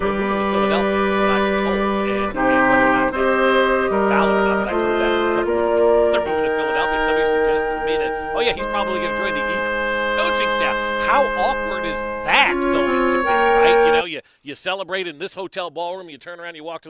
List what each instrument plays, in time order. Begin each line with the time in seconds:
0.00 bassoon G3, clarinet G4, oboe B4, flute D5
2.33 bassoon C3, clarinet D#4, oboe G4, flute C5
3.10 bassoon C4, clarinet G4, oboe C5, flute D#5
3.89 bassoon G3, oboe A#4
4.67 bassoon A3, clarinet F4, oboe C5
5.44 bassoon A#3, oboe A#4, flute D5
6.23 bassoon D#3, clarinet D#4, flute G5
8.55 bassoon G#3, oboe C5, flute G#5
12.45 bassoon C#4, clarinet F4, oboe C#5
12.85 bassoon C4
13.23 bassoon A#3, clarinet A#4, flute G5